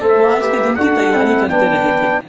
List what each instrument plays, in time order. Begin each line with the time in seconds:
0.00 tuba A3, trombone A4, horn C5
0.07 trumpet E5
0.39 trombone G4, horn B4
0.75 tuba D4, trombone F#4, horn A4, trumpet F#5
1.12 tuba C4, trombone E4
1.48 tuba B3, trombone D4, horn B4, trumpet G5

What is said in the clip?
وہ آج کے دن کی تیاری کرتے رہے تھے۔